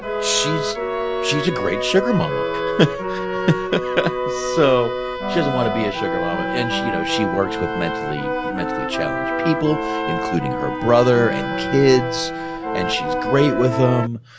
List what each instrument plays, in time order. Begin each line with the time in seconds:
0.00 bassoon G#3, clarinet G#4, oboe B4, flute E5
0.73 bassoon A#3, clarinet F#4, oboe C#5
1.46 bassoon B3, flute D#5
1.86 oboe B4
2.20 bassoon E3, clarinet G#4, flute C#5
2.97 bassoon F#3, clarinet F#4, oboe A#4
3.69 bassoon B3, oboe B4, flute D#5
5.17 bassoon G3, clarinet B3, flute E5
5.53 bassoon F#3
5.92 bassoon E3, clarinet E4, flute G5
6.31 bassoon F#3
6.68 bassoon G3
7.05 bassoon E3
7.40 bassoon A3, oboe C5, flute F#5
8.15 bassoon B3, clarinet D#4, oboe B4
8.53 bassoon C4, oboe A4
8.87 clarinet E4, oboe G4, flute E5
9.27 bassoon B3
9.63 bassoon A3, oboe C5, flute F#5
10.35 bassoon B3, clarinet D#4, oboe B4
10.77 flute G5
11.09 bassoon G3, clarinet E4
11.48 bassoon F#3
11.85 bassoon E3
12.60 bassoon A3, oboe C5, flute F#5
12.94 bassoon B3, clarinet D#4, oboe B4
13.32 bassoon C4, clarinet E4, flute E5
13.70 oboe A4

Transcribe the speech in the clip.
she's she's a great sugar mama. so she doesn't want to be a sugar mama, and she, you know she works with mentally mentally challenged people, including her brother and kids, and she's great with them,